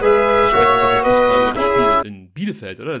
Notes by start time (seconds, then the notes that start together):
0.00 G#3 G#4 B4 E5
0.51 A#3 F#4 C#5
1.02 B3 B4 D#5
1.54 C#4 E4 G#4 E5